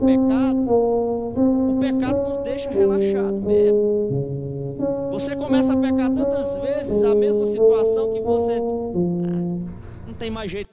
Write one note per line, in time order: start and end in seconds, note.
0.00 0.66 C4
0.66 1.35 A#3
1.35 2.04 C4
2.06 2.73 C#4
2.73 3.42 G3
3.44 4.09 G#3
4.09 4.78 C#3
4.78 5.47 C#4
5.48 6.17 C4
6.18 6.87 C#4
6.88 7.56 G#3
7.56 8.24 A3
8.24 8.93 A#3
8.93 9.62 F3